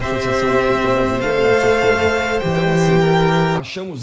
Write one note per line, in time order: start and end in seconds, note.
0.00 1.19 C4
0.00 1.23 G4
0.00 2.98 C5
0.00 1.20 E5
1.20 2.40 A3
1.20 2.40 A4
1.20 2.39 F5
2.39 3.60 E3
2.39 3.60 G4
2.39 3.59 G5
3.00 3.60 A#4